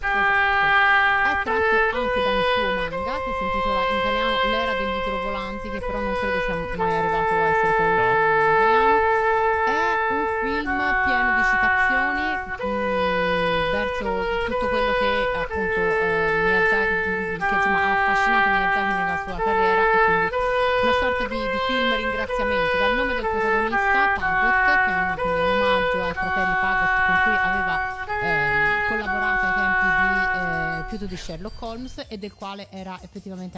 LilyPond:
\new Staff \with { instrumentName = "oboe" } { \time 4/4 \tempo 4 = 62 g'4. a'8 b'4 c''4~ | c''2 b'4 a'4~ | a'2. fis'4~ | fis'4 b'4. ais'8 b'4 |
a'2 g'2 | a'4 b'4 c''4 b'4 | a'8 g'8 fis'4 b'4 fis'4~ | fis'4 gis'4 fis'2 | }